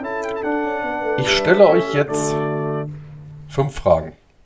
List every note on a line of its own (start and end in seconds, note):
0.00 0.41 C#4
0.00 0.42 E4
0.00 0.83 A4
0.00 0.23 A5
0.23 0.33 G5
0.35 0.42 A5
0.42 1.65 D4
0.42 0.63 D4
0.42 1.24 F#5
0.63 0.82 C#4
0.82 1.01 B3
0.82 1.68 B4
1.01 1.22 A3
1.25 1.66 G3
1.25 2.07 E5
1.66 2.07 A3
1.66 2.06 C#4
1.66 1.86 A4
1.86 2.06 G4
2.06 2.90 D3
2.06 2.88 A3
2.06 2.88 F#4
2.06 2.89 D5